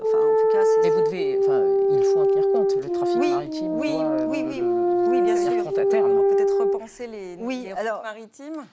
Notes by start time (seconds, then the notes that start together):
0.00 A4
1.16 G4
2.86 F4
3.43 D#4
4.55 F4
5.68 G4